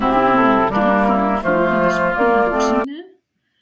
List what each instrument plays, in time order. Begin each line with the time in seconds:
0.00 bassoon C3, clarinet C4, oboe E4, flute G4
0.36 flute A4
0.69 bassoon G3, clarinet A#3, oboe D4, flute A#4
1.08 oboe E4
1.41 bassoon F3, clarinet A3, oboe F4, flute C5
2.12 clarinet A#3, bassoon A#3, flute D5
2.50 bassoon A3, clarinet C4